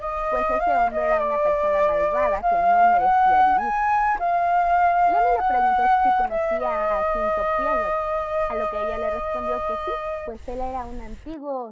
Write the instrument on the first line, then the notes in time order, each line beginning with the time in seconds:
flute
0.00 D#5
0.60 F5
0.91 D#5
1.19 D5
2.41 F5
2.99 F#5
3.58 G#5
4.19 F5
5.37 F#5
6.29 E5
6.59 D#5